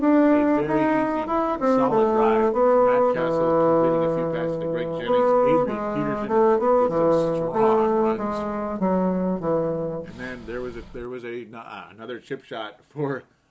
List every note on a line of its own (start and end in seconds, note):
0.00 0.62 D4
0.67 1.26 D#4
1.26 1.58 E4
1.59 1.90 C4
1.90 2.52 A3
2.53 3.14 B3
3.14 5.02 E3
5.05 5.66 B3
5.66 6.27 G#3
6.27 6.58 A3
6.58 6.88 B3
6.88 7.51 E3
7.52 8.15 A3
8.16 8.79 G#3
8.79 9.40 F#3
9.40 10.02 E3